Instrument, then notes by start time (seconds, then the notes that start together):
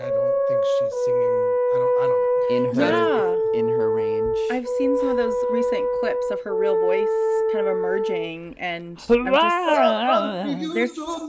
horn
0.00 C#5
0.91 B4
2.76 A4
4.63 B4
6.47 A4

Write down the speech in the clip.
I don't think she's singing. I don't. I don't know. In her Yeah. in her range. I've seen some of those recent clips of her real voice kind of emerging, and I'm just, You There's-